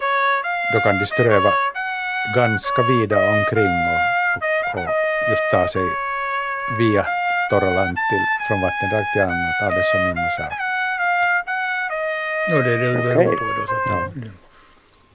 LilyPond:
\new Staff \with { instrumentName = "trumpet" } { \time 4/4 \tempo 4 = 136 cis''4 f''4. dis''8 cis''4 | fis''2 cis''4 dis''4 | f''2 dis''8 f''16 fis''16 dis''4~ | dis''4 cis''2. |
f''4 fis''4 a''4 gis''4~ | gis''4 fis''4 dis''4 f''8 fis''16 gis''16 | fis''4 f''4 fis''4 dis''4~ | dis''2 cis''4 c''4 | }